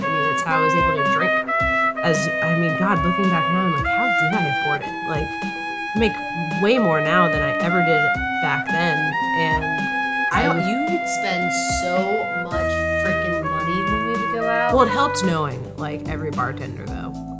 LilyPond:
\new Staff \with { instrumentName = "trumpet" } { \time 4/4 \tempo 4 = 125 cis''4 c''4 cis''8 dis''8 e''4 | dis''2 cis''2 | f''4 g''4 gis''2~ | gis''2 dis''2 |
f''4 fis''4 gis''4 ais''4 | gis''4. fis''8 f''2~ | f''2 dis''2 | cis''2 dis''8. cis''16 b'4 | }